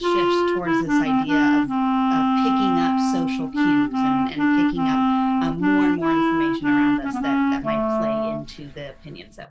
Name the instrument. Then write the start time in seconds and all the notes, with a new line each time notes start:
clarinet
0.00 F4
0.63 E4
0.85 D4
1.03 C4
1.26 D4
1.66 C4
3.52 D4
3.89 C4
4.36 D4
4.73 C4
5.58 D4
5.98 E4
6.60 D4
7.01 C#4
7.12 B3
7.20 C#4
7.61 A3